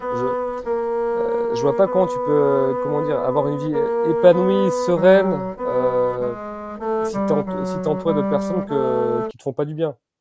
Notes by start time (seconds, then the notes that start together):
0.00 B3
0.64 A#3
1.84 B3
3.72 A#3
4.30 B3
4.95 F#3
5.56 B3
6.20 G#3
6.79 A3
7.12 G3
7.45 F#3
8.04 G3
8.68 A3